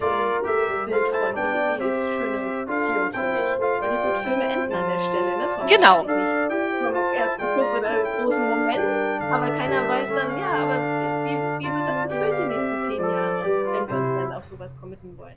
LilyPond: <<
  \new Staff \with { instrumentName = "trumpet" } { \time 4/4 \tempo 4 = 134 d''4 e''4 f''8 a''8 g''4 | e''2 f''4 g''4 | f''8 g''2 a''4.~ | a''4. f''4 g''4 a''8~ |
a''8 g''8 ais''8 a''8 g''8 f''4 g''8~ | g''8 f''8 e''2 f''4~ | f''2 a''4 g''8 f''8 | e''4 d''2 c''4 | }
  \new Staff \with { instrumentName = "horn" } { \time 4/4 ais'2 c''4 d''4 | c''2 a'4 c''4~ | c''8 d''4 c''2~ c''8 | d''8 e''4 d''4. c''4~ |
c''8 d''4 a'2 ais'8~ | ais'8 a'4 ais'4 a'4.~ | a'2 d''2~ | d''8 c''4. b'4 g'4 | }
  \new Staff \with { instrumentName = "trombone" } { \time 4/4 f'4 g'4 f'8 e'8 d'4 | g'2 f'4 e'4 | f'4. e'4 f'4.~ | f'8 e'4 a'4 g'4 f'8 |
e'8 f'4 e'4 d'4.~ | d'2~ d'8 cis'4 d'8~ | d'2 f'4 g'4~ | g'4 a'4 g'8 f'8 e'4 | }
  \new Staff \with { instrumentName = "tuba" } { \time 4/4 ais4 a8 g8 a4 b4 | c'2 d'4 c'8 ais8 | a8 ais8 g8 c'4 f4 f'8~ | f'8 cis'4 d'4 e'4 f'8~ |
f'8 gis4 cis'4 d'4 g8~ | g8 d4 g4 a4 d8~ | d2 d'8 c'8 b4 | c'4 f4 g4 c4 | }
>>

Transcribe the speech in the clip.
für ein Bild von, wie, wie ist schöne Beziehung für mich? Hollywood-Filme enden an der Stelle, ne? Vom, genau. Nicht, vom ersten Kuss oder großen Moment. Aber keiner weiß dann, ja, aber wie, wie wird das gefüllt die nächsten zehn Jahre, wenn wir uns dann auf sowas committen wollen?